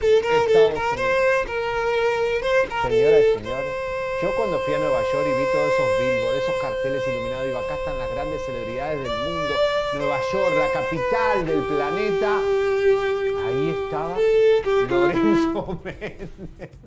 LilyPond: \new Staff \with { instrumentName = "violin" } { \time 4/4 \tempo 4 = 123 a'8 ais'8 a'8 ais'8 c''4 ais'4~ | ais'4 c''8 ais'8 a'4 c''4~ | c''1~ | c''1~ |
c''2~ c''8 d''4.~ | d''8 c''2 b'4 g'8~ | g'1~ | g'4 a'4 g'8 f'8 e'4 | }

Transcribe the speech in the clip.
Estados Unidos. Señoras y señores, yo cuando fui a Nueva York y vi todos esos billboards, esos carteles iluminados, digo, acá están las grandes celebridades del mundo, Nueva York, la capital del planeta. Ahí estaba Lorenzo Méndez.